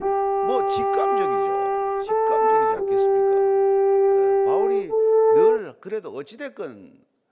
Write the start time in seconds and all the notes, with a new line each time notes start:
0.00 G4
2.07 A4
2.77 G4
4.89 A4